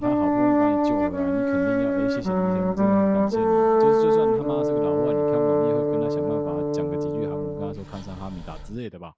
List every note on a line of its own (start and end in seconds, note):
0.00 1.11 D4
1.11 2.22 C#4
2.23 2.75 F#3
2.75 3.30 G3
3.30 4.39 A3
4.39 7.72 D3